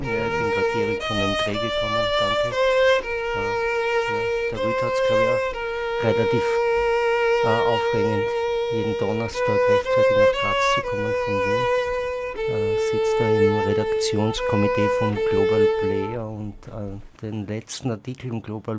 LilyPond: \new Staff \with { instrumentName = "violin" } { \time 4/4 \tempo 4 = 119 ais'2 dis''4 d''4~ | d''4 c''4 ais'2~ | ais'4 c''2 ais'4~ | ais'1~ |
ais'2~ ais'8 b'4 c''8~ | c''8 cis''4 b'2~ b'8~ | b'8 a'2.~ a'8~ | a'8 b'4. a'2 | }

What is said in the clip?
Ja, ich bin gerade direkt von einem Dreh gekommen, danke. Äh, ja, der Rüd hat es, glaube ich, auch relativ äh, aufregend, jeden Donnerstag rechtzeitig nach Graz zu kommen von Wien. Äh, sitzt da im Redaktionskomitee vom Global Player und äh, den letzten Artikel im Global